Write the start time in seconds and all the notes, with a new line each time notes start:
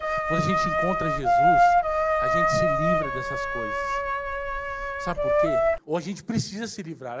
0.00 D#5
1.23 F5
1.82 D#5
3.01 C#5
5.16 D5
5.45 E5